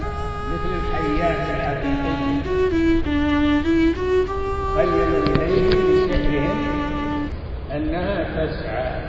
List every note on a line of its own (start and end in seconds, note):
0.00 1.81 G#4
1.81 2.42 C#4
2.45 2.71 F#4
2.71 3.01 E4
3.05 3.63 D4
3.63 3.94 E4
3.95 4.26 F#4
4.26 5.48 G4
5.48 6.08 F#4
6.08 7.29 D4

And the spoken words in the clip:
مثل الحيات الحقيقية. خيلوا إليهم بسحرهم أنها تسعى.